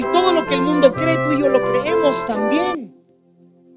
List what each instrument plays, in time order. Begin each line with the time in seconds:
0.00 tuba C4, trombone E4, horn G4, trumpet C5
0.45 tuba F3, trombone F4, horn A4
0.71 horn B4, trumpet D5
0.92 tuba C3, trombone G4, horn C5, trumpet E5
1.36 tuba G3, horn B4, trumpet D5
1.62 trombone F4
1.85 tuba A3, trombone E4, horn A4, trumpet C5
2.31 tuba B3, trombone D4, horn G4, trumpet D5
2.55 horn F4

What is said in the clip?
y todo lo que el mundo cree, tú y yo lo creemos también.